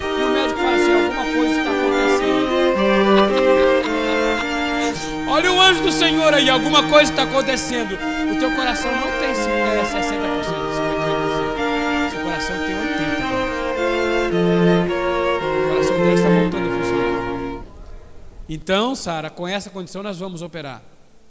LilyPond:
<<
  \new Staff \with { instrumentName = "violin" } { \time 4/4 \tempo 4 = 109 dis''4 f''4 g''4. f''8 | dis''4 d''4 c''4 f''4~ | f''4 g''2.~ | g''2~ g''8 f''8 g''4~ |
g''4 f''4. dis''4.~ | dis''4 f''4 g''2~ | g''4 f''4 dis''4 cis''4 | c''2 ais'2 | }
  \new Staff \with { instrumentName = "violin" } { \time 4/4 ais'2. g'4~ | g'8 c''4 b'8 g'4 c''4 | ais'1~ | ais'1 |
c''2 ais'2~ | ais'1 | c''2 a'4 ais'4~ | ais'4 a'4 f'2 | }
  \new Staff \with { instrumentName = "viola" } { \time 4/4 g'4 f'4 dis'4 d'4 | dis'8 f'8 g'4 dis'2 | d'4 dis'2.~ | dis'1~ |
dis'2 d'4 g'4~ | g'4 d'4 dis'2~ | dis'4 f'2. | fis'4 f'8 dis'8 cis'2 | }
  \new Staff \with { instrumentName = "cello" } { \time 4/4 dis'4 d'4 dis'4 b4 | c'4 g4 c'8 ais8 a4 | ais4 dis2.~ | dis2 dis'4. d'8 |
c'8 ais8 gis4 ais4 dis4~ | dis4 ais4 dis'4~ dis'16 d'8. | c'8 ais8 a4 f4 ais4 | dis4 f4 ais,2 | }
>>